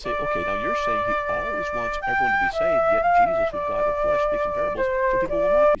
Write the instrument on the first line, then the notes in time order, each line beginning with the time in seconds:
flute
0.03 D5
2.01 G5
2.52 E5
3.02 F5
3.25 E5
3.52 D5
4.77 C5
5.29 D5